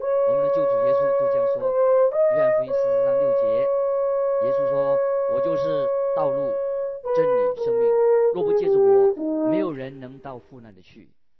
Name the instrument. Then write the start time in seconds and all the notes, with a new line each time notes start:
horn
0.00 C#5
1.60 C5
2.11 D#5
2.67 C#5
7.04 B4
7.57 A#4
8.37 G#4
8.63 G4
9.16 D#4